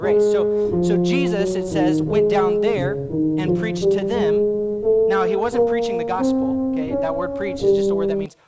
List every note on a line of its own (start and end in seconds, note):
0.01 0.70 G#3
0.71 1.37 F3
1.37 1.71 F#3
1.71 2.05 D#3
2.08 2.76 G#3
2.76 3.09 C#3
3.09 3.44 D#3
3.47 3.81 F3
3.81 4.13 G3
4.13 4.82 G#3
4.82 5.51 A3
5.52 6.18 A#3
6.18 6.87 C4
6.90 7.59 C#4
7.61 8.26 G3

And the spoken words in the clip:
race. So, so Jesus, it says, went down there and preached to them. Now, he wasn't preaching the gospel, okay? That word preach is just a word that means